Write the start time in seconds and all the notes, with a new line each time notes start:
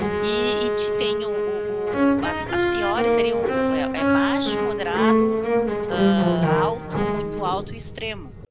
0.00 G#3
1.93 C#4
2.22 D#4
2.48 F4
2.95 A#3
3.48 C4
3.96 C#4
4.46 G#3
4.97 A3
5.43 A#3
5.66 G#3
5.96 G3
6.19 F3
6.43 D#3
6.96 G#3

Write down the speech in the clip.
E, e tem o, o, as, as, piores seriam o, é, é, baixo, moderado, uh, alto, muito alto e extremo,